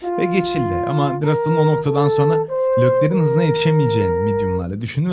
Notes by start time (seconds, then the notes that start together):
0.02 F4
1.22 A#4
1.86 A4
2.48 C5
3.10 A#4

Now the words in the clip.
Ve geçildi. Ama Russell'ın o noktadan sonra Lökler'in hızına yetişemeyeceğini mediumlarla düşündüm.